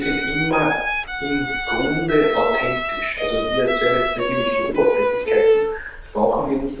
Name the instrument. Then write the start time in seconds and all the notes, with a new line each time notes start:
violin
0.00 F#5
0.52 G#5
1.07 F#5
2.08 E5
3.16 D#5
3.67 E5
4.18 C#5
4.75 B4
5.25 A4